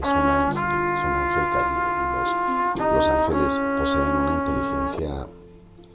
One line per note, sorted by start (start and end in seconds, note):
0.03 0.55 C#4
0.55 2.78 F4
2.79 3.31 D#4
3.31 4.97 C#4